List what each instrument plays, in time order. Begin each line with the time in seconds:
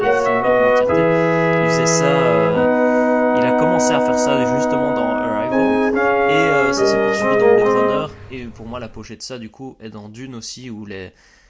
0.00 tuba A#3, trombone F#4, horn C#5, trumpet F#5
0.24 trumpet E5
0.42 tuba B3, horn B4, trumpet D#5
0.87 tuba E3, trombone G#4, trumpet E5
2.54 tuba B3, trombone D#4, trumpet F#5
5.49 tuba C4, horn G#4, trumpet G#5
5.93 tuba C#4, trombone C#4, trumpet F5
6.76 tuba G3, horn A#4, trumpet D#5
7.17 tuba G#3, trombone C4, horn G#4
7.39 trombone A#3
7.63 trombone C4